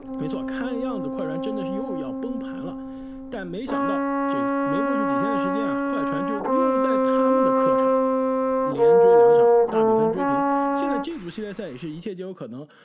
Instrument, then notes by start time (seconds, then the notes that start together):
trombone
0.00 C4
3.67 C#4
6.45 C4
8.75 A#3
9.70 A3
10.15 C#4